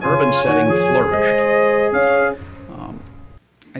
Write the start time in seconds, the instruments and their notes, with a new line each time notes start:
0.00 tuba C#3, trombone F4, horn C#5, trumpet G#5
0.45 tuba D#3, trombone F#4
0.66 tuba F3, trombone G#4
0.87 tuba F#3
1.11 tuba G#3, horn C5, trumpet D#5
1.92 tuba C#4, horn C#5, trumpet F5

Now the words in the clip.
urban setting, flourished. Um, I